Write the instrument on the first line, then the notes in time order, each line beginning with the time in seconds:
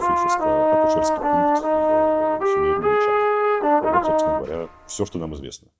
trombone
0.00 F4
0.39 D#4
1.22 D4
1.62 D#4
2.40 G4
2.81 G#4
3.62 D4
3.83 D#4
3.93 F4
4.02 D#4